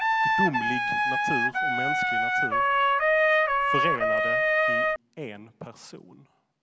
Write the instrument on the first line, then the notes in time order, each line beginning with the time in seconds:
trumpet
0.00 A5
0.53 G#5
1.53 F#5
2.50 C#5
2.99 D#5
3.47 C#5
3.99 D#5